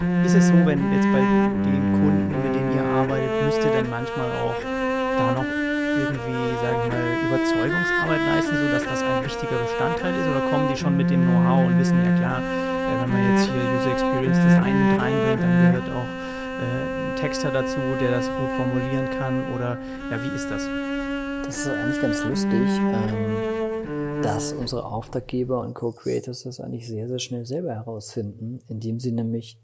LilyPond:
\new Staff \with { instrumentName = "cello" } { \time 4/4 \tempo 4 = 78 f4 g4 g,4 c4 | a4 ais4 c'4 d'4 | ais4 e'4 f'8 e'8 d'8 c'8 | ais4 c'4 f2 |
c'4 g8 c'4 f8 g8 a8 | f8 c'2.~ c'8~ | c'2 cis'2 | d'4 g4 a4 d4 | }